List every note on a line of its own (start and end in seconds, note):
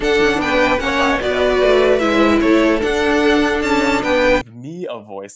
0.00 0.79 D4
0.00 0.20 D4
0.00 0.38 A4
0.00 0.41 F#5
0.21 0.37 C#4
0.37 0.78 B3
0.37 0.82 B4
0.37 0.79 G5
0.79 1.19 A#3
0.79 1.19 C#4
0.79 1.21 C#5
0.79 1.19 F#5
1.20 1.61 B3
1.20 1.99 F#4
1.20 2.42 B4
1.20 1.98 D5
1.61 2.01 A3
1.98 2.41 G#3
1.98 2.80 E4
1.98 2.39 E5
2.40 2.82 A3
2.40 4.03 A4
2.40 2.80 C#5
2.80 4.41 D4
2.80 3.62 D4
2.80 3.61 F#5
3.61 4.02 C#4
3.61 4.02 A5
4.03 4.41 B3
4.03 4.41 B4
4.03 4.41 G5